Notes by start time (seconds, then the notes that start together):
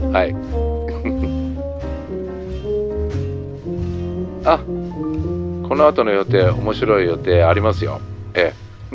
0.00 C4
0.52 A#3
1.02 C4
1.55 C#4
2.08 F#3
2.62 G#3
3.10 C#3
3.65 F3
4.15 F#3
4.66 F3
4.95 D#3
5.23 F3
5.72 F#3
6.27 B2
6.79 C#3
7.28 F#2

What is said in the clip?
はい。あこの後の予定面白い予定ありますよ。ええ。